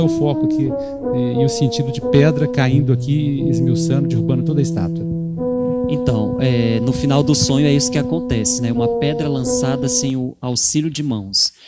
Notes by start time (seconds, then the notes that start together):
0.00 E4
0.31 D#4
0.68 C#4
1.02 B3
1.33 A#3
2.01 B3
2.69 B2
3.37 E3
5.37 B3
8.75 A#3
9.44 B3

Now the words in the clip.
é o foco aqui e, e o sentido de pedra caindo aqui, esmiuçando, derrubando toda a estátua. Então, é, no final do sonho é isso que acontece, né? Uma pedra lançada sem o auxílio de mãos.